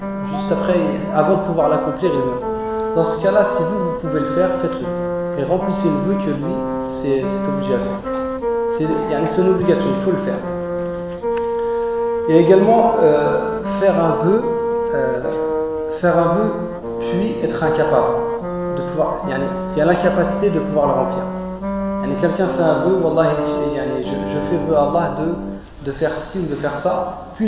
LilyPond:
\new Staff \with { instrumentName = "bassoon" } { \time 4/4 \tempo 4 = 75 g2 c'8 b8 a4 | b4 c'4 f4 g4 | c4 g4 c'8 ais8 a4 | g4 f4 ais2 |
a4 g8 a8 ais4 dis4 | f4 ais,4 ais4 f4 | fis4 g4 fis4 g4 | c4 d4 g,2 | }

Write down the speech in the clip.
juste après, avant de pouvoir l'accomplir, il meurt. Dans ce cas-là, si vous, vous pouvez le faire, faites-le. Et remplissez le vœu que lui, c'est obligé à faire. C'est une obligation, il faut le faire. Il y a également euh, faire un vœu, faire un vœu, puis être incapable de pouvoir, il y a l'incapacité de pouvoir le remplir. Quelqu'un fait un vœu, je, je fais vœu à Allah de, de faire ci ou de faire ça, puis